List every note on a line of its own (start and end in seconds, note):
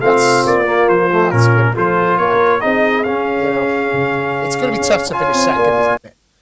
0.00 0.43 A3
0.00 0.65 C4
0.00 1.74 F4
0.00 0.44 F5
0.45 0.88 A#3
0.45 0.89 D5
0.65 1.09 A#3
0.88 1.31 F3
0.88 1.31 C5
1.12 1.31 A3
1.31 1.75 A#2
1.31 1.74 C#4
1.31 1.74 A#4
1.74 2.18 F3
1.74 2.60 F4
1.74 2.18 A4
1.74 2.17 C5
2.17 2.61 A#3
2.17 2.60 A#4
2.17 2.61 C#5
2.60 3.06 C4
2.60 3.04 D#4
2.60 5.10 G#4
2.60 3.03 D#5
3.03 5.11 C#4
3.03 3.93 C#4
3.03 5.10 F5
3.93 4.79 C#3
4.79 5.32 C#4
5.11 5.97 F4
5.11 5.54 C#5
5.11 5.97 G#5
5.32 5.54 C4
5.55 5.97 A#3
5.55 5.97 D5